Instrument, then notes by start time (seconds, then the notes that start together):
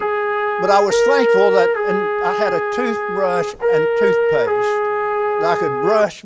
trombone
0.00 G#4
0.89 A#4
1.75 G#4
3.61 A#4
4.46 G#4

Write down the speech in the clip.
But I was thankful that and I had a toothbrush and toothpaste that I could brush